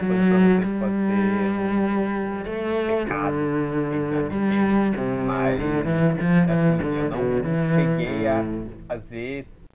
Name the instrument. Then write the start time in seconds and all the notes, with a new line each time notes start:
cello
0.00 F#3
0.63 G3
2.45 A3
3.09 D3
4.31 G3
4.96 C3
5.58 D3
5.85 E3
6.20 F3
6.48 E3
6.82 D3
7.12 B2
7.43 E3
8.04 A2